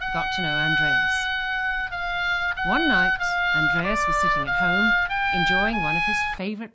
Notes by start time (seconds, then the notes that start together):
0.00 F#5
1.91 F5
2.56 F#5
3.19 F5
3.83 D5
4.46 F5
5.09 G5
5.72 G#5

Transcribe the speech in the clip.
got to know Andreas. One night, Andreas was sitting at home enjoying one of his favorite